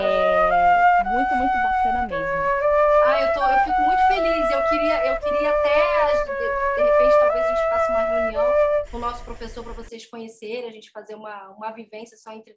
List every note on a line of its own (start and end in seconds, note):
0.00 0.50 D#5
0.50 1.02 F5
1.03 2.07 F#5
2.10 2.60 C#5
2.60 3.12 D5
3.12 3.38 E5
3.40 3.66 G5
3.66 4.15 F#5
4.15 5.19 E5
5.21 6.26 D5
6.26 6.78 C#5
6.78 7.29 D5
7.29 8.33 E5
8.34 8.86 D5